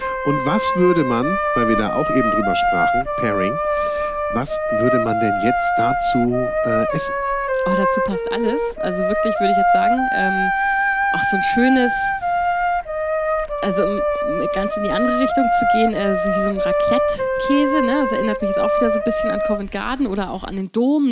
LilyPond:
\new Staff \with { instrumentName = "flute" } { \time 4/4 \tempo 4 = 98 c''2 d''4 dis''4 | f''4 d''2~ d''16 dis''8.~ | dis''16 f''2 dis''4 cis''8.~ | cis''16 c''4 ais'4 dis''4 f''8.~ |
f''16 g''2.~ g''8. | f''4 dis''4 d''2 | dis''4 f''4 dis''4 d''4 | c''2 d''4 dis''4 | }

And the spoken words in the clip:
Und was würde man, weil wir da auch eben drüber sprachen, Pairing, was würde man denn jetzt dazu äh, essen? Oh, dazu passt alles. Also wirklich würde ich jetzt sagen, ähm, auch so ein schönes, also um ganz in die andere Richtung zu gehen, äh, so wie so ein Raclette-Käse. Ne? Das erinnert mich jetzt auch wieder so ein bisschen an Covent Garden oder auch an den Dom.